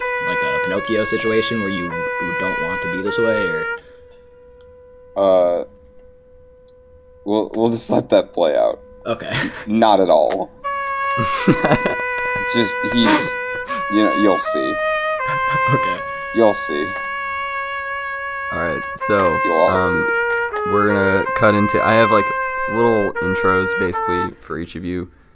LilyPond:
\new Staff \with { instrumentName = "trumpet" } { \time 4/4 \tempo 4 = 79 b'4 cis''4. b'4. | ais'4 b'2.~ | b'1~ | b'2 cis''4 b'4~ |
b'2 cis''4 dis''4 | c''4 cis''2.~ | cis''4 c''4 ais'4 gis'8 ais'8 | c''2~ c''8 ais'4 a'8 | }